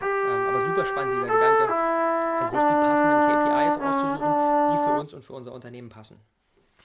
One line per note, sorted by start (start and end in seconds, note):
0.01 1.27 G4
1.28 1.69 A4
1.69 2.53 E4
2.54 3.79 D4
3.79 4.19 C#4
4.19 5.02 D4